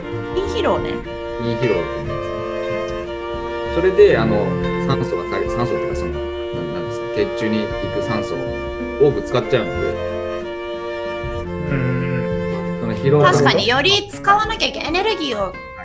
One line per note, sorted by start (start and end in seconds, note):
0.00 1.02 A#2
0.00 1.02 D4
0.00 1.03 F4
0.00 1.04 A#4
1.03 2.04 A#3
1.03 13.49 F4
1.03 2.06 A#4
1.03 2.05 D5
2.04 3.04 A3
2.04 3.06 C5
2.04 3.06 D#5
3.04 4.06 A#3
3.04 4.07 A#4
3.04 4.08 D5
4.09 5.10 F3
4.09 5.10 A4
4.09 6.12 C5
5.10 6.12 A3
5.10 6.11 C5
6.11 9.41 A#3
6.11 9.42 A#4
6.11 9.43 D5
9.41 10.41 A3
9.41 10.42 C5
9.41 9.94 F5
9.95 10.44 D#5
10.41 11.43 A#3
10.41 11.44 A#4
10.41 11.46 D5
11.43 13.47 F3
11.43 13.47 A4
11.43 13.50 C5